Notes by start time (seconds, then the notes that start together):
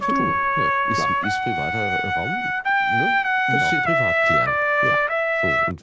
0.00 C#5
1.23 F#5
2.64 G5
3.24 F#5
3.85 E5
4.46 D5
5.09 E5